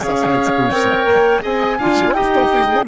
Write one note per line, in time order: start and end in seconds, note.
0.00 0.70 C#4
0.00 0.71 G#4
0.00 1.42 C#5
0.00 0.70 F5
0.70 1.04 C4
0.70 1.41 A#4
0.70 1.41 G5
1.04 1.40 A#3
1.41 1.79 C4
1.41 1.76 G#4
1.41 1.77 D#5
1.41 2.13 G#5
1.78 2.13 D4
1.78 2.14 F4
1.78 2.13 F5
2.13 2.83 D#4
2.13 2.66 G4
2.13 2.83 D#5
2.13 2.83 G5
2.67 2.83 G#4